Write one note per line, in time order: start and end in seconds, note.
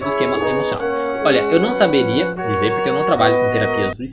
0.00 0.38 C#4
0.00 0.40 E4
0.00 0.76 G#4
0.00 0.78 C#5
0.40 0.79 B3
0.40 0.78 D#4
0.76 1.18 A#3
0.76 2.36 C#4
0.76 1.55 C#5
0.76 2.36 F#5
1.20 1.59 G#3
1.57 1.96 F#3
1.57 2.36 B4
1.96 2.35 F3
2.35 3.14 F#3
2.35 3.93 F#4
2.35 3.17 A#4
2.35 3.15 C#5
3.17 3.93 B3
3.17 3.53 B4
3.17 3.93 D#5
3.53 3.92 A#4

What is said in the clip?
do esquema emocional. Olha, eu não saberia dizer, porque eu não trabalho com terapias dos